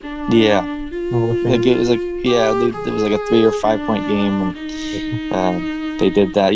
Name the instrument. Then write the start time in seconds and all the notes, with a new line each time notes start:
viola
0.02 D4
0.91 F4
2.25 G4
2.73 G#4
3.63 D4
4.55 D#4